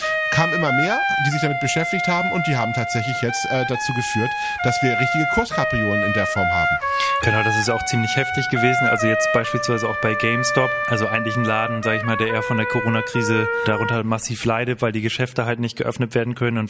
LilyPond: \new Staff \with { instrumentName = "trumpet" } { \time 4/4 \tempo 4 = 137 dis''4. f''8 g''4 f''4~ | f''2.~ f''8 g''8~ | g''8 gis''2 f''4.~ | f''8 dis''2 f''4 cis''8~ |
cis''8 gis''4 fis''2 f''8~ | f''8 dis''4 d''2~ d''8~ | d''2. dis''8 cis''8 | b'2 ais'2 | }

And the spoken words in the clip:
kam immer mehr, die sich damit beschäftigt haben und die haben tatsächlich jetzt äh, dazu geführt, dass wir richtige Kurskapriolen in der Form haben. Genau, das ist auch ziemlich heftig gewesen. Also jetzt beispielsweise auch bei GameStop, also eigentlich ein Laden, sage ich mal, der eher von der Corona-Krise darunter massiv leidet, weil die Geschäfte halt nicht geöffnet werden können und